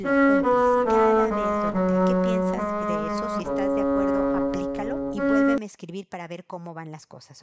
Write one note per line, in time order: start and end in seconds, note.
0.04 0.42 C#4
0.42 0.85 B3
0.85 1.28 A3
1.29 1.72 G#3
1.73 2.56 F#3
2.56 3.42 G#3
3.44 5.15 C#3
5.15 5.58 C#4